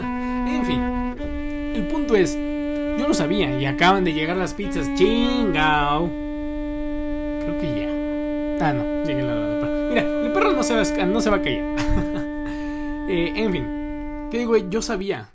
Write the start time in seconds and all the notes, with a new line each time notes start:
0.00 B3
1.17 D4
4.60 C#4
5.78 D4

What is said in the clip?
en fin. El punto es. Yo lo sabía y acaban de llegar las pizzas. Chingao. Creo que ya. Ah, no. Sigue ladrando el perro. Mira, el perro no se va, no se va a callar. Eh, en fin. Te digo, yo sabía.